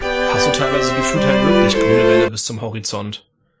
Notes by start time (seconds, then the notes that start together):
0.00 B3 G4 D5 G5
0.58 C4 E5
0.88 C5
1.15 G3 D5
1.42 F4 B4
1.71 A3 E4 A4 C5
2.01 F4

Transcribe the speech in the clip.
hast du teilweise gefühlt halt wirklich grüne Welle bis zum Horizont.